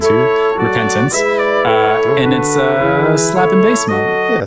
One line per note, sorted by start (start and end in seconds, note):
0.00 0.55 A3
0.00 0.55 E4
0.00 1.10 A4
0.00 0.58 C#5
0.56 1.12 F#3
0.56 1.11 F#4
0.56 1.13 D5
1.11 1.66 G#3
1.11 2.22 E4
1.11 1.94 B4
1.11 1.38 E5
1.38 1.66 D5
1.66 2.21 A3
1.66 2.21 C#5
1.94 2.77 A4
2.22 2.78 D3
2.22 2.77 F#4
2.22 3.35 B4
2.77 3.34 E3
2.77 3.89 E4
2.77 3.33 G#4
3.34 3.89 A3
3.34 4.40 A4
3.34 3.88 C#5
3.88 4.40 F#3
3.88 4.40 F#4
3.88 4.40 D#5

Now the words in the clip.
to, Repentance. Uh, And it's a slap and bass moment. Yeah,